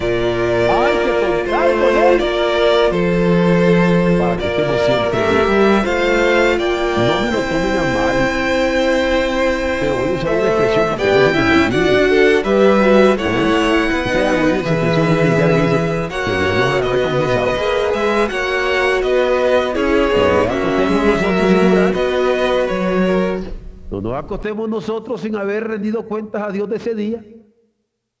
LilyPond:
<<
  \new Staff \with { instrumentName = "violin" } { \time 4/4 \tempo 4 = 82 d''2 c''4 d''4 | c''2 d''4 e''4 | f''4 g''2.~ | g''2 e''4 g''4 |
fis''4 e''4 fis''2 | e''2 fis''4 dis''4~ | dis''8 e''8 fis''4 dis''4 cis''4 | e''2 dis''4 cis''4 | }
  \new Staff \with { instrumentName = "violin" } { \time 4/4 ais'2 c''4 ais'4 | a'2 ais'2 | c''4 d''4 c''2~ | c''2. d''8 e''8 |
d''8 a'8 b'4 cis''4 b'4~ | b'2 cis''4 b'4~ | b'4 cis''4 b'4 gis'4 | fis'8 gis'8 ais'4 b'4. ais'8 | }
  \new Staff \with { instrumentName = "viola" } { \time 4/4 f'1~ | f'2. g'4 | f'2 e'2~ | e'2 a'4 g'8 e'8 |
fis'4 g'8 fis'8 e'4~ e'16 dis'8. | gis'2 fis'2 | gis'4 fis'2 e'8 dis'8 | cis'4 fis'2. | }
  \new Staff \with { instrumentName = "cello" } { \time 4/4 ais,4 ais4 a4 ais4 | f2 ais4 a8 g8 | a4 ais4 c'2~ | c'2 a4 b8 cis'8 |
d'4 g4 a4 b4 | e2 ais4 b4 | ais8 gis8 ais4 b4 cis'8 b8 | ais8 gis8 fis4 b4 fis4 | }
>>